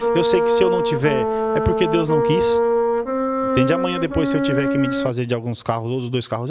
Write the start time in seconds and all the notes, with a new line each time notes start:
0.00 A#3
1.03 A3
2.07 A#3
3.04 C4
4.09 C#4